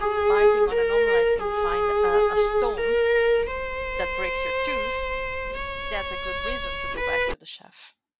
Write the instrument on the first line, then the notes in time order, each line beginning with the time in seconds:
viola
0.00 G#4
0.71 A#4
1.39 G#4
2.77 A#4
3.47 C5
5.55 C#5
6.96 B4